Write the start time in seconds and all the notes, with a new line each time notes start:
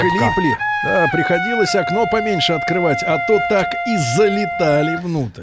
0.00 A#5
0.58 G#5
1.11 F#5
1.67 F5